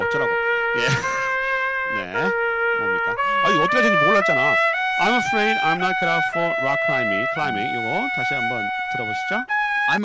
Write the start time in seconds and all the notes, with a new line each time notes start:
0.00 A#4
1.02 C5
2.13 A#4
3.17 C#5
3.68 D5
4.21 E5
4.73 F#5
5.25 G5
5.79 F#5
6.32 E5
7.35 F#5
9.48 G#5